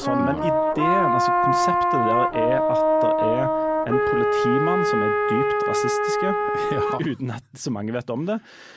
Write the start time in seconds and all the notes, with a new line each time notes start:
0.00 C#4
0.37 D#4
0.77 F4
2.32 D#4
3.89 G#4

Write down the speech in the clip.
sånn, men ideen, altså konseptet der er at det er en politimann som er dypt rasistiske, Ja. uten at så mange vet om det,